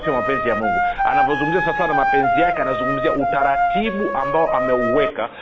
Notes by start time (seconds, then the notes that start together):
0.01 D#5
0.61 F5
0.97 G5
1.28 G#5
1.91 G5
2.23 F5
2.53 D#5
3.19 F5
3.84 C#5
4.45 D#5